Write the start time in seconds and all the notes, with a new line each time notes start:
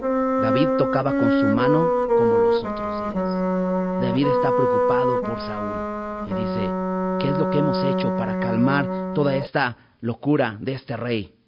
0.00 C4
1.04 C#4
1.56 B3
2.07 A#3
2.63 G#3
3.13 F#3
4.21 B3
5.21 G#3
6.29 F#3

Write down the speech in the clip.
David tocaba con su mano como los otros días. David está preocupado por Saúl y dice, ¿qué es lo que hemos hecho para calmar toda esta locura de este rey?